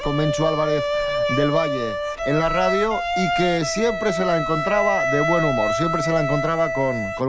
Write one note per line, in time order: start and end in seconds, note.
0.00 2.17 D5
2.18 2.89 E5
2.89 3.61 F5
3.61 7.21 E5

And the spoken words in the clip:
con Menchu Álvarez del Valle en la radio y que siempre se la encontraba de buen humor, siempre se la encontraba con, con